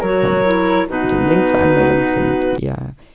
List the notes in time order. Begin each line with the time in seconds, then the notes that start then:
0.00 F#3 F#4 A#4 C#5
0.44 E4
0.87 B2 D#4 F#4 B4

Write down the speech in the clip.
bekommt. Und den Link zur Anmeldung findet ihr